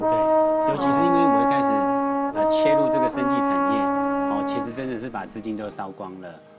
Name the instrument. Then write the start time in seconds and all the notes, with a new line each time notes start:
trombone
0.00 D#4
0.77 C#4
2.34 D#4
3.12 C#4